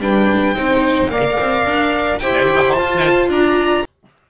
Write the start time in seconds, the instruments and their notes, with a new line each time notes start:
0.00 double bass G3, viola D4, saxophone B4, violin G5
0.53 double bass C4, viola D#4, saxophone C5
1.09 double bass A#3, viola A#4, saxophone D5, violin F5
1.39 double bass C4
1.65 double bass D4
2.19 double bass E4, viola G4, saxophone C5, violin G5
2.72 viola F4, double bass F4, violin A5
3.28 double bass D4, saxophone D5, violin A#5